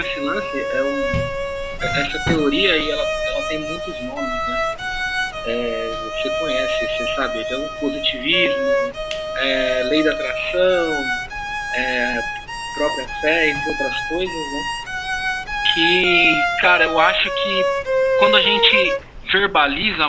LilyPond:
\new Staff \with { instrumentName = "violin" } { \time 4/4 \tempo 4 = 101 cis''2. f''8 fis''8 | dis''2. e''4 | fis''4 dis''2.~ | dis''2 cis''4 dis''4~ |
dis''2 fis''4 gis''4~ | gis''4 ais''4 gis''2 | ais''4 fis''4 gis''4 f''4 | dis''4 cis''4 c''4 ais'8 c''16 cis''16 | }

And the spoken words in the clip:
esse lance, é um, é, essa teoria e ela, ela tem muitos nomes, né? É, você conhece, você sabe, é o positivismo, é, lei da atração, é, própria fé, entre outras coisas, né? Que, cara, eu acho que quando a gente verbaliza